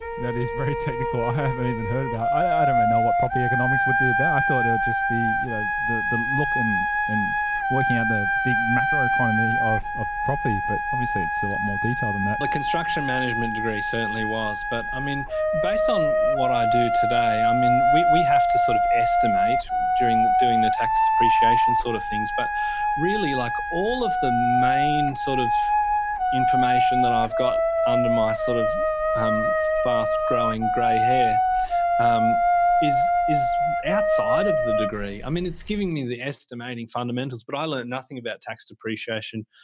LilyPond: \new Staff \with { instrumentName = "flute" } { \time 4/4 \tempo 4 = 55 ais'2 f''4 g''4~ | g''4 gis''2 g''4~ | g''4 gis''2.~ | gis''2 dis''4 f''4~ |
f''2 fis''4 a''4 | gis''2 fis''4 gis''4 | fis''4 e''4 dis''2 | fis''4 f''2 dis''4 | }